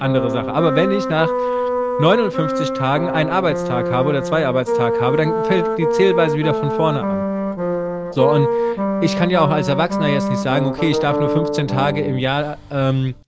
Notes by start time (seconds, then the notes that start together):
0.00 C3
0.56 C4
1.15 B3
2.32 C4
2.92 C3
3.48 F3
4.65 A#3
5.22 A3
5.79 A#3
6.41 A3
7.00 G3
7.55 F3
8.17 A#3
8.76 G3
9.31 F#3
9.88 G3
10.47 C3
10.76 D3
10.89 D#3
11.07 D3
11.65 G2